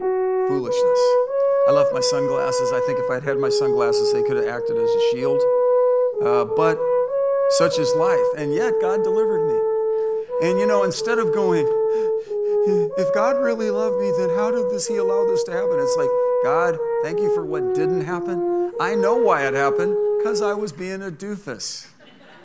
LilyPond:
\new Staff \with { instrumentName = "horn" } { \time 4/4 \tempo 4 = 93 fis'4 b'4 cis''4 b'4~ | b'4 gis'2 ais'4 | b'4. gis'8 a'8 b'8 cis''4 | b'4 a'2. |
b'4 a'2 gis'4 | cis''4 b'2 ais'4 | b'2 ais'8 gis'8 fis'4 | f'4 ais'4 gis'2 | }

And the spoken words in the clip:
foolishness. I left my sunglasses. I think if I had had my sunglasses, they could have acted as a shield. Uh, but such is life. And yet, God delivered me. And you know, instead of going, if God really loved me, then how did this He allow this to happen? It's like, God, thank you for what didn't happen. I know why it happened, because I was being a doofus.